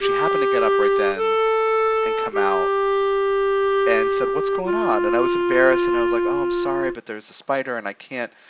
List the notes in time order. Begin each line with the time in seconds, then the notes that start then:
0.01 G4
1.15 A4
2.32 G4
4.64 F4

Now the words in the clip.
She happened to get up right then and come out and said, "What's going on?" And I was embarrassed, and I was like, "Oh, I'm sorry, but there's a spider, and I can't."